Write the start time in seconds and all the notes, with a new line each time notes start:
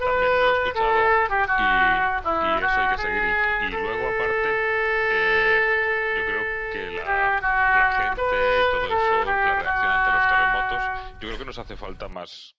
0.00 B4
0.74 A4
1.29 G4
1.46 F#4
2.24 E4
2.61 F#4
2.97 G#4
3.71 A4
7.05 G4
7.41 F#4
8.17 B4
8.89 A4
9.26 G4
9.64 F#4